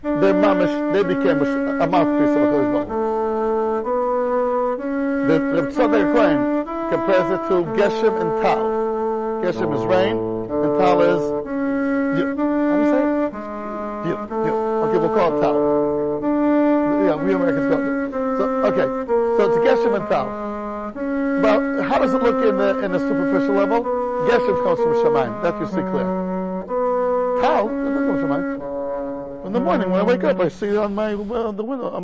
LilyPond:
\new Staff \with { instrumentName = "bassoon" } { \time 4/4 \tempo 4 = 63 d'4 cis'4 d'4 a4 | b4 cis'4 d'4 e'4 | a2 a,4 d4 | cis'4 d'4 gis4 a4 |
d4 d'4 cis'4 c'4 | ais4 gis4 cis'4 c'4 | cis'4 b4 ais8 gis8 fis4 | b4 cis'4 cis4 fis4 | }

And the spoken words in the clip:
their mamish, they became a, a mouthpiece of HaKadosh Baruch Hu. The Reb Tzadok Cohen compares it to Geshem and Tal. Geshem is rain, and Tal is dew. How do you say it? Dew. Dew. Dew. Okay, we'll call it Tal. Yeah, we Americans call it dew. So, okay. So it's Geshem and Tal. But how does it look in the, in the superficial level? Geshem comes from Shemaim. That you see clear. Tal, doesn't come from Shemaim. In the morning when I wake up, I see on my, on the window, on